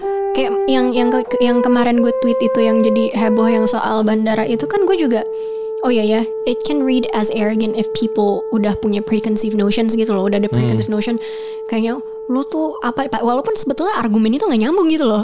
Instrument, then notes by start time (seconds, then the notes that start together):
horn
0.00 G4
0.93 A4
1.27 B4
1.94 C5
3.16 B4
3.80 A4